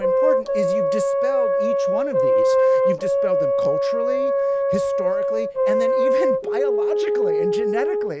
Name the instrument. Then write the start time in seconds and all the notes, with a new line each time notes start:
horn
0.00 C5
0.45 C#5
2.12 C5
2.98 C#5
5.54 C5
6.42 G#4